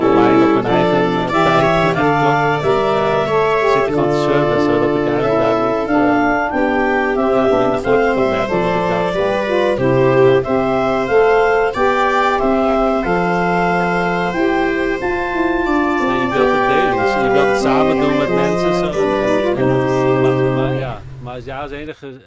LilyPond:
<<
  \new Staff \with { instrumentName = "clarinet" } { \time 4/4 \tempo 4 = 92 a'4 d''4 e''4 f''4 | e''2 d''2 | e''4 f''4 g''4 e''4 | f''8 e''8 d''2 c''4 |
e''4 f''4 g''4 e''4 | f''2 g''4 a''4~ | a''4 g''4 f''4 dis''8 d''8 | dis''4 d''4 c''2 | }
  \new Staff \with { instrumentName = "viola" } { \time 4/4 e'4 a'4 d''8 cis''8 d''4~ | d''4 cis''4 a'2~ | a'2 g'2 | c''2 b'4 g'4 |
c''2 d''4 c''4~ | c''1 | d''2 c''8 b'8 c''4~ | c''4 b'4 g'2 | }
  \new Staff \with { instrumentName = "saxophone" } { \time 4/4 cis'4 d'4 g'4 a'4 | ais'4 a'8 g'8 f'2 | e'4 d'2 c'8 d'8 | c'4 a'4 g'8 f'8 e'4 |
g'4 a'4 g'2 | a'2 g'4 f'4~ | f'4 g'2. | gis'8 f'8 d'8 dis'16 f'16 dis'2 | }
  \new Staff \with { instrumentName = "tuba" } { \time 4/4 g4 f4 e4 d4 | g4 a4 d4 d'4 | cis'4 d'4 b4 c'8 b8 | a8 g8 f4 g4 c4 |
c'4 a4 b4 c'4 | f2 e'4 f'8 e'8 | d'8 c'8 b4 g4 c'4 | f4 g4 c2 | }
>>